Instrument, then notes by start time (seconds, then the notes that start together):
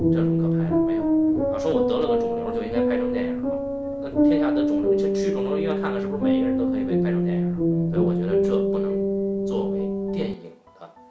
tuba
0.00 E3
0.70 E4
1.00 D#4
1.37 C#4
1.73 B3
2.06 A#3
2.74 B3
3.43 C#4
4.15 D4
4.82 G3
6.20 C4
6.89 F3
7.57 E3
7.94 F3
8.29 G3